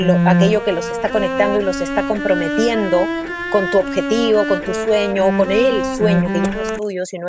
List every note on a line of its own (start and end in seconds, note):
0.00 0.53 F3
0.53 1.07 A#3
1.08 1.60 C4
1.60 2.15 C#4
2.17 2.71 D4
2.71 3.25 E4
3.27 3.81 F4
3.81 4.34 C#4
4.34 4.61 D4
4.65 4.87 A3
4.87 5.15 A#3
5.18 5.44 G3
5.44 5.99 C4
6.00 6.25 F3
6.25 6.52 G3
6.53 6.79 A3